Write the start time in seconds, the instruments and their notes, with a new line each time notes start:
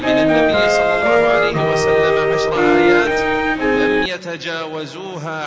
0.00 double bass C4, viola D#4, horn D#5, trumpet G#5
0.26 double bass A#3, trumpet G5
0.52 double bass G#3, viola C5, trumpet F5
1.01 double bass A#3, viola A#4, horn D5
1.29 viola G#4
1.53 double bass D#3, viola G4, horn A#4, trumpet D#5
2.54 double bass D4, viola F4, trumpet F5
3.05 viola D#4, double bass D#4, trumpet G5
3.57 double bass C4, horn G#4, trumpet G#5